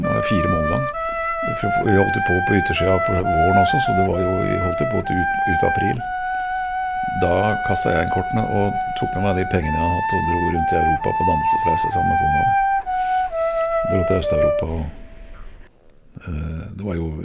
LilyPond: \new Staff \with { instrumentName = "flute" } { \time 4/4 \tempo 4 = 131 d''2 e''4. f''8 | g''2 e''4 f''4 | g''8 f''8 e''2 g''4~ | g''4 fis''2.~ |
fis''1~ | fis''4 a''2 g''4 | a''2 g''2 | fis''4 e''2 d''4 | }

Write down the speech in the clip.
Den var fire måneder lang. Vi holdt på på yttersida på våren også, så det var jo, vi holdt på til ut, ut april da kasta jeg inn kortene og tok med meg de pengene jeg hadde hatt, og dro rundt i Europa på dannelsesreise sammen med kona mi. Dro til Øst-Europa og Eh, Det var jo